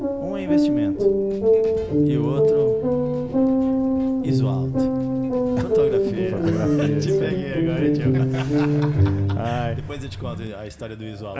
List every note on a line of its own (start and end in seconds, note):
0.00 0.47 C#4
0.47 0.94 D4
0.98 1.41 G3
1.41 1.88 A3
1.90 2.35 D3
2.35 2.82 A3
2.82 3.29 B3
3.32 4.25 C4
4.25 4.73 C3
4.74 5.29 C4
5.29 5.65 B3
5.69 5.90 A3
5.90 6.13 G3
6.16 6.38 F#3
6.38 6.61 E3
6.61 7.05 D3
7.05 7.29 G3
7.29 7.53 F#3
7.54 7.77 E3
7.78 8.01 D3
8.04 8.47 C3
8.47 8.94 D3
8.95 9.43 G2